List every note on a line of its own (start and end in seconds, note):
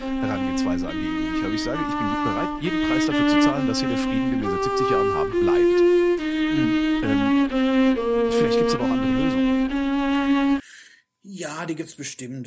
0.00 0.88 C4
0.88 1.73 D#4
1.73 2.61 D4
2.65 3.09 D#4
3.10 3.53 D4
3.53 4.41 C4
4.43 5.31 G4
5.32 6.18 F4
6.18 7.03 D#4
7.03 7.47 C#4
7.50 7.95 C4
7.96 8.79 A#3
8.79 9.67 C4
9.70 10.58 C#4